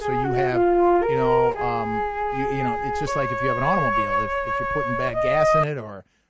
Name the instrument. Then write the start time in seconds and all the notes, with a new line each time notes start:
flute
0.00 G#4
0.23 F#4
0.52 F4
1.02 A#4
1.55 G#4
3.06 C#5
5.12 D#5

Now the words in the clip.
So you have, you know, um, you you know, it's just like if you have an automobile, if if you're putting bad gas in it, or